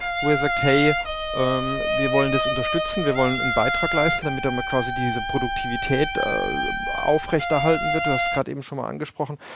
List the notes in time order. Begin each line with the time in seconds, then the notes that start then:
0.00 F5
1.04 D#5
3.15 F5
4.22 G5
7.38 F5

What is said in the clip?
wo ihr sagt, hey, ähm, wir wollen das unterstützen, wir wollen einen Beitrag leisten, damit dann quasi diese Produktivität äh, aufrechterhalten wird. Du hast es gerade eben schon mal angesprochen.